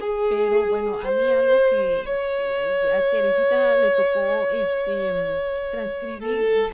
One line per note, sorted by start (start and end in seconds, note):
0.00 1.03 G#4
1.04 2.05 C5
2.05 6.19 C#5
6.19 6.71 A4